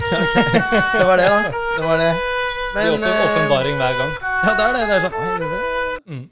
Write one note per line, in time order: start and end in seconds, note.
0.00 0.57 A#4
0.57 1.17 F#4
1.20 1.50 G#4
1.51 1.80 A#4
1.80 3.00 B4
3.00 3.59 C#5
3.59 4.19 B4
4.21 4.79 F#4
4.79 5.09 G#4
5.11 5.40 A4
5.40 5.99 B4